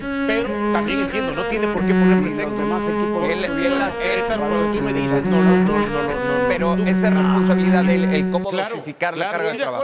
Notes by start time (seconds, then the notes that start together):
0.00 C#4
0.45 G#3
0.87 C#4
1.11 C4
1.33 A#3
1.54 G#3
1.79 F#3
2.23 G#3
3.46 C#4
3.88 A#3
4.33 G#3
4.78 C#3
5.22 F#3
5.67 G#3
5.86 A#3
6.12 B3
6.57 F#3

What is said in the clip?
Pero también entiendo, no tiene por qué poner Y pretextos. los demás equipos no tuvieron él- Bueno, Querétaro, cuando tú me dices, no no, no, lo- no, no Pero esa es No. responsabilidad de él, el cómo Claro, dosificar la carga de estoy de trabajo.